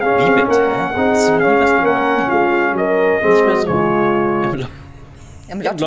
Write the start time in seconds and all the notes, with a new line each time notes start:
0.00 C#4 G#4 F5
0.24 C4
0.47 A#3 A#4 F#5
0.93 C4 D#4 G#4
1.39 C#4 F5
1.82 A#3 A#4 F#5
2.26 G#3 F4 F5
2.72 F#3 A#4 D#5
3.21 G#3 C4 G#4
3.44 F#4
3.65 C#3 G#3 F4 C#5